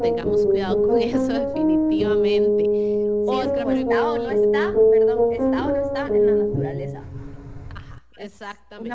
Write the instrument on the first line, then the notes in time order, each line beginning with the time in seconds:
tuba
0.00 A#3
0.24 G#3
0.44 G3
0.68 G#3
0.88 A#3
1.12 C4
1.32 C#4
1.54 D#4
1.99 G#3
3.43 C#4
3.65 C4
3.86 A#3
4.29 G#3
4.74 A3
5.15 A#3
5.38 C4
5.64 C#4
6.07 G#3
6.53 C#3